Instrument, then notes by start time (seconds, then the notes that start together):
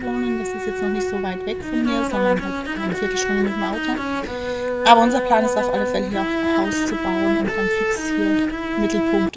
cello
0.01 F#4
1.62 D#4
1.85 C#4
2.11 B3
2.39 C#4
2.66 D#4
2.77 E4
2.92 F#4
3.47 E4
3.73 D#4
3.97 C#4
4.26 B3
6.12 E4
6.63 D#4
6.90 E4
7.48 A4
7.96 D#4
8.50 E4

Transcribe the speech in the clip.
wohnen. Das ist jetzt noch nicht so weit weg von hier, sondern halt eine Viertelstunde mit dem Auto. Aber unser Plan ist auf alle Fälle hier auch ein Haus zu bauen und dann fix hier Mittelpunkt